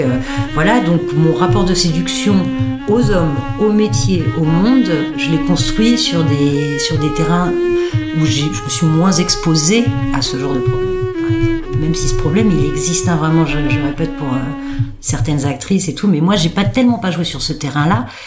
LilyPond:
\new Staff \with { instrumentName = "viola" } { \time 4/4 \tempo 4 = 129 c'8 cis'8 dis'4 f'2 | c'2 cis'2~ | cis'4 dis'8 cis'8 dis'4 cis'4 | dis'4 cis'4 ais'4 gis'4 |
f'4 dis'4 gis'2~ | gis'4 cis'4 fis'2 | e'4 fis'2.~ | fis'8 e'8 d'4 cis'2 | }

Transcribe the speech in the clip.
Euh, voilà, donc mon rapport de séduction aux hommes, au métier, au monde, je l'ai construit sur des, sur des terrains où je me suis moins exposée à ce genre de problème, par exemple. même si ce problème il existe hein, vraiment, je, je, répète pour euh, certaines actrices et tout, mais moi j'ai pas tellement pas joué sur ce terrain-là